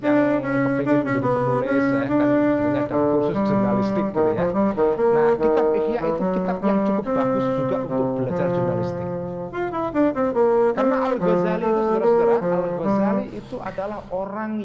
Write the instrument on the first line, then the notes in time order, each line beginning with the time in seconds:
bassoon
0.02 D4
0.42 C#4
0.85 D4
1.04 C#4
1.21 B3
1.64 C#4
2.08 D4
2.89 D3
3.33 G3
4.13 D#3
4.35 F3
4.53 G3
4.75 D#3
4.96 A#3
5.37 D#3
5.99 E3
6.19 F#3
6.60 G3
7.05 C4
7.87 C3
8.28 F3
9.51 F4
9.71 E4
9.93 D4
10.14 C4
10.33 A#3
10.75 C4
11.19 F3
11.60 A3
12.00 A#3
12.40 F3
12.82 G3